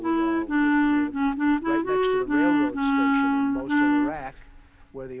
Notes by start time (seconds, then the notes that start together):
0.00 E4
0.46 D4
1.11 C#4
1.36 D4
1.61 E4
1.83 F#4
2.25 D4
2.72 C#4
3.65 D4